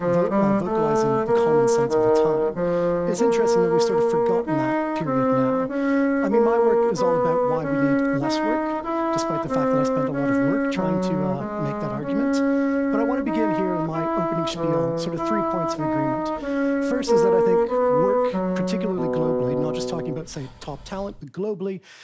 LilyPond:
\new Staff \with { instrumentName = "bassoon" } { \time 4/4 \tempo 4 = 95 f8 g8 a4 ais4 dis4 | f4 ais2 dis'4 | c'4 cis'4 ais4 b4 | cis'4 dis'4 e'4 c'4 |
cis'4 fis4 gis4 cis'4~ | cis'4 dis'4 e'4 e4 | e'4 dis'4 cis'4 ais4 | b4 fis4 b,2 | }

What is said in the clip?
vo- uh, vocalizing the common sense of the time. It's interesting that we've sort of forgotten that period now. I mean, my work is all about why we need less work, despite the fact that I spend a lot of work trying to uh, make that argument. But I want to begin here in my opening spiel, sort of three points of agreement. First is that I think work, particularly globally, not just talking about, say, top talent, but globally,